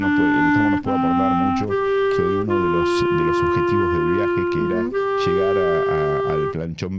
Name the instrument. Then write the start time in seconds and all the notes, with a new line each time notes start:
clarinet
0.00 D4
0.83 C4
1.67 G4
2.46 F4
4.90 G4